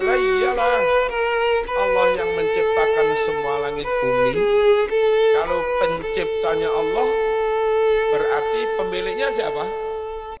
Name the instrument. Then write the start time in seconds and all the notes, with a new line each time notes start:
violin
0.00 F#4
0.57 B4
1.09 A#4
1.67 B4
2.17 A4
3.83 B4
4.34 G#4
4.89 A4
5.45 B4
6.02 A4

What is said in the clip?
La iyalah Allah yang menciptakan semua langit bumi kalau penciptanya Allah, berarti pemiliknya siapa?